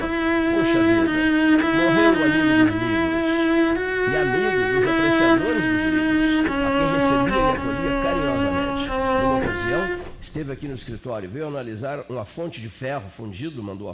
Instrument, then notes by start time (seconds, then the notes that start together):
cello
0.00 E4
1.06 D#4
1.61 E4
2.14 D#4
2.68 E4
3.75 F#4
4.85 E4
5.37 D#4
6.47 C#4
7.29 C4
7.56 C#4
8.87 C4
9.46 F4